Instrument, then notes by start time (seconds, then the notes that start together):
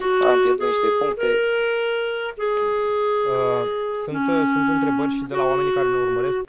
clarinet
0.00 F#4
0.57 G#4
1.16 A#4
2.37 G#4
4.10 C#4
5.31 F#4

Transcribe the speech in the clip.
am pierdut niște puncte. Uh, sunt, uh, sunt întrebări și de la oamenii care ne urmăresc.